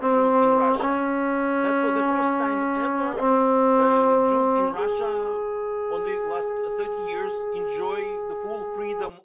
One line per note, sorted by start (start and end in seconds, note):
0.00 0.79 C4
0.80 3.17 C#4
3.18 4.74 C4
4.74 9.09 G#4